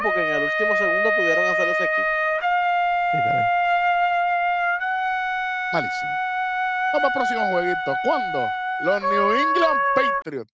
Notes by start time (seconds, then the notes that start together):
0.00 D#5
2.41 F5
4.79 F#5
9.01 C#5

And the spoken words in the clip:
porque en el último segundo pudieron hacer ese kick. Literal. malísimo. Vamos al próximo jueguito. ¿Cuándo? Los New England Patriots,